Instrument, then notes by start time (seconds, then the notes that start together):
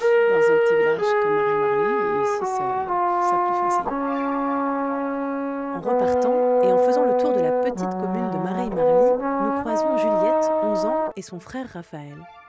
trombone
0.00 A#4
0.97 G#4
2.40 F#4
2.87 F4
3.89 C#4
5.81 B3
7.75 F#3
8.72 B3
9.18 C#4
9.66 D#4